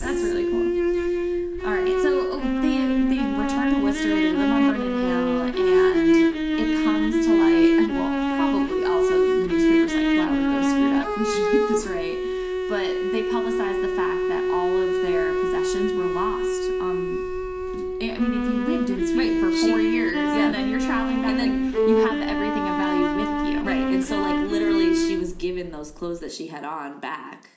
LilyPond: \new Staff \with { instrumentName = "viola" } { \time 4/4 \tempo 4 = 76 f'2 fis'4 c'4 | cis'4 dis'8 cis'8 b4 fis'8 e'8 | dis'4 e'4 cis'4 fis'4 | e'8 dis'8 cis'4 gis'4 fis'4~ |
fis'1~ | fis'2. b4 | e'4. d'8 c'4. a8 | d'2 c'8 d'8 e'4 | }